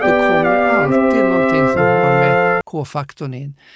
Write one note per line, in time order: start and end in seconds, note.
0.00 0.86 B3
0.00 1.74 G4
0.00 0.87 D5
0.00 0.43 G5
0.43 0.86 F5
0.86 1.73 C4
0.86 2.61 C5
0.86 1.76 E5
1.73 2.60 F3
1.73 2.61 A4
1.73 2.61 F5